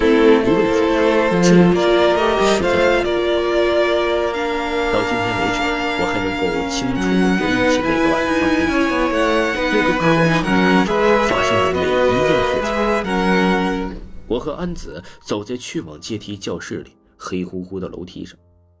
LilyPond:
<<
  \new Staff \with { instrumentName = "violin" } { \time 4/4 \tempo 4 = 138 a'4 c''2. | d''4 dis''4 f''4 d''4~ | d''2 f''2~ | f''1 |
fis''2 gis''2~ | gis''4 fis''2 gis''4 | fis''4 e''2 dis''4~ | dis''4 e''4 fis''2 | }
  \new Staff \with { instrumentName = "violin" } { \time 4/4 e'4 a'2. | ais'2 c''4 ais'4~ | ais'1~ | ais'1~ |
ais'4 b'2. | cis''2 b'2 | ais'4 b'4 cis''4 b'4~ | b'2 ais'2 | }
  \new Staff \with { instrumentName = "viola" } { \time 4/4 c'4 e'2 f'4~ | f'4 g'4 f'2~ | f'2 d'2~ | d'2. cis'4~ |
cis'4 dis'4 e'2~ | e'2 dis'4 e'8 dis'8 | cis'4 gis'4 fis'2~ | fis'4 gis'4 cis'2 | }
  \new Staff \with { instrumentName = "cello" } { \time 4/4 a4. ais8 a4 f4 | ais4 a8 g8 a4 ais4~ | ais1~ | ais1 |
fis4 b4 e'4 dis'4 | cis'8 b8 a4 b4 e4 | fis4 gis4 ais4 b4 | ais4 gis4 fis2 | }
>>